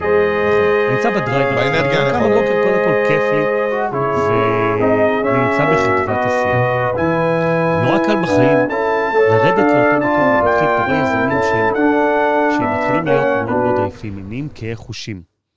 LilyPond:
<<
  \new Staff \with { instrumentName = "trumpet" } { \time 4/4 \tempo 4 = 138 dis''2. f''4~ | f''4 dis''2.~ | dis''4 cis''2 dis''4 | e''2 dis''2 |
gis''1 | a''2 f''4 a''4 | g''2 a''4 fis''4~ | fis''4 e''4 fis''4 b'4 | }
  \new Staff \with { instrumentName = "horn" } { \time 4/4 c''2. cis''8. c''16 | cis''4 c''2.~ | c''4 gis'2.~ | gis'4 fis'4 b'2~ |
b'2. e''4 | a'4 cis''4 d''2~ | d''4 c''8 ais'8 a'2~ | a'4 b'4 cis''4 fis'4 | }
  \new Staff \with { instrumentName = "trombone" } { \time 4/4 gis'1~ | gis'1~ | gis'8 fis'8 e'2 dis'4 | cis'2 fis'2 |
e'2. b4 | e'4 a'2 f'4~ | f'4 e'2 d'4~ | d'2 cis'4 d'4 | }
  \new Staff \with { instrumentName = "tuba" } { \time 4/4 gis2. cis'4 | cis4 gis2.~ | gis4 cis4 cis'4 c'4 | cis'4 ais4 b4 b,4 |
e2 e'4 d'4 | cis'4 a4 d'4. c'8 | ais4 c'4 cis'4 d'4~ | d'4 b4 ais4 b4 | }
>>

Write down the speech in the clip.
אה, נכון. אני נמצא בדרייב. באנרגיה אני הנכונה. קם בבוקר, קודם כל, כיף לי, ואני נמצא בחדוות עשייה. אבל נורא קל בחיים לרדת לאותו מקום ולהתחיל, אתה רואה יזמים שהם, שהם מתחילים להיות מאוד מאוד עייפים, הם נהיים כהי חושים,